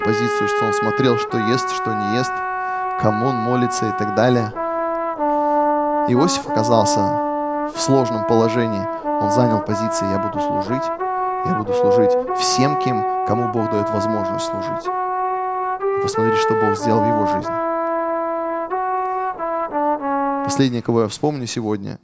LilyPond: \new Staff \with { instrumentName = "trombone" } { \time 4/4 \tempo 4 = 93 gis'2 fis'2~ | fis'2. e'4 | d'4. cis'8 d'2 | e'2 d'4 e'4 |
d'8 e'8 fis'4 b4 fis'4~ | fis'4 e'2 fis'4~ | fis'8 g'8 a'4 d'4 e'4~ | e'4 fis'4 e'8 d'8 cis'4 | }